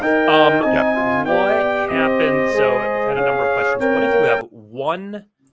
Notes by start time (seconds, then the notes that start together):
0.00 D#4 A#4 D#5 G5
0.61 C4 D#4 G#5
0.94 F4
1.24 B3 G4 D5 G5
1.88 C4 C5 D#5
2.51 G#3 G#4
3.15 C#4 C#5 F5
3.78 C4 A#4 G5
4.11 A#3